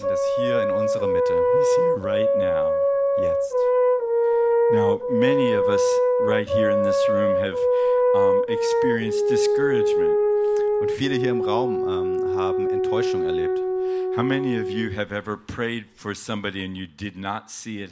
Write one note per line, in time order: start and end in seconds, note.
0.00 0.99 C#5
0.99 1.99 B4
2.00 3.50 C#5
3.50 3.99 B4
3.99 4.99 A#4
5.00 6.47 B4
6.47 7.47 C#5
7.51 8.47 B4
8.47 8.97 A#4
9.00 11.00 G#4
11.01 15.01 F#4